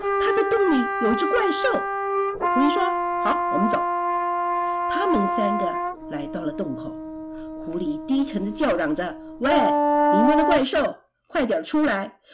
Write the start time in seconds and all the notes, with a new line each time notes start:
0.00 G4
2.41 F4
5.94 D#4
9.45 D4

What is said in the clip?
它的洞里有一只怪兽。狐狸说：“好，我们走。”他们三个来到了洞口，狐狸低沉的叫嚷着：“喂！”里面的怪兽，快点出来！